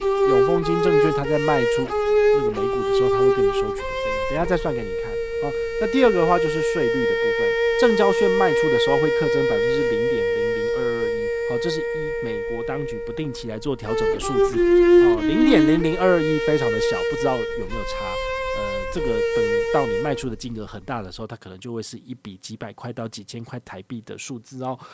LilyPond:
\new Staff \with { instrumentName = "viola" } { \time 4/4 \tempo 4 = 95 g'4 gis'4 ais'4 gis'4 | g'2 c''4 ais'4~ | ais'1~ | ais'1~ |
ais'1~ | ais'2 a'8 g'8 f'4 | dis'4 ais'2. | c''2 ais'2 | }